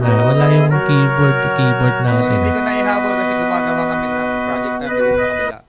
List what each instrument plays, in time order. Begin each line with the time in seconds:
0.00 tuba B3, trombone D#4, trumpet F#4, clarinet D#5
0.35 trombone E4, trumpet G#4
0.69 tuba F#3, trombone F#4, trumpet A#4, clarinet C#5
2.06 tuba B3, trumpet B4, clarinet D#5
4.81 clarinet B4, trombone B4
4.88 trumpet D#5
5.00 trumpet F#4
5.18 trumpet D#5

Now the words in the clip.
Ah. Wala yung keyboard keyboard Oh, natin. hindi ah. ko na ihabol kasi gumagawa kami ng project namin doon sa kabila.